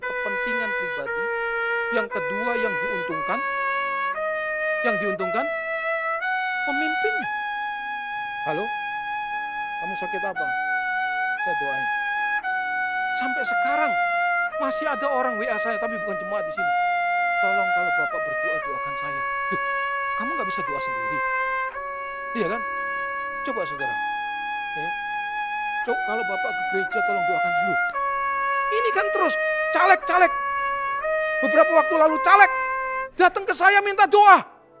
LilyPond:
\new Staff \with { instrumentName = "trumpet" } { \time 4/4 \tempo 4 = 58 b'4 ais'4 b'4 cis''4 | dis''4 e''4 fis''4 gis''4~ | gis''2 fis''4 gis''4 | fis''4 f''4 dis''2 |
f''4. dis''8 cis''2 | c''4 cis''2 gis''4~ | gis''4 fis''4 f''4 cis''4 | dis''4 cis''4 dis''4 c''4 | }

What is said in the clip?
kepentingan pribadi, yang kedua yang diuntungkan, yang diuntungkan pemimpinnya. Halo? Kamu sakit apa? Saya doain. Sampai sekarang masih ada orang WA saya, tapi bukan jemaat di sini. Tolong kalau Bapak berdoa, doakan saya. Loh, kamu nggak bisa doa sendiri. Iya kan? Coba saudara. Ya. Coba kalau Bapak ke gereja, tolong doakan dulu. Ini kan terus, caleg-caleg. Beberapa waktu lalu caleg datang ke saya minta doa.